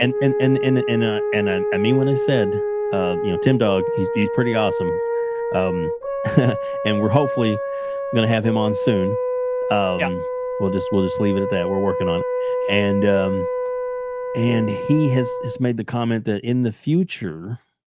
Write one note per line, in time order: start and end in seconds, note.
0.00 3.60 G#4
3.63 6.01 A#4
6.01 8.41 C#5
8.42 15.62 B4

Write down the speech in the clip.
and and and and and, uh, and I, I mean when i said uh you know tim dog he's he's pretty awesome um and we're hopefully gonna have him on soon. Um we'll just we'll just leave it at that we're working on it. And um and he has has made the comment that in the future